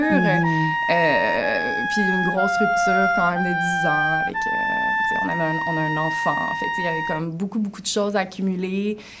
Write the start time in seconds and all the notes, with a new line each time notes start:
0.00 G#5
0.43 A#5
1.40 G#5
2.36 F5
3.33 G5
4.33 A5
5.27 A#5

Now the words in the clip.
Mhm. Euh, puis une grosse rupture quand même de 10 ans avec... euh, on, avait un, on a un enfant. Fait tu sais, il y avait comme beaucoup, beaucoup de choses accumulées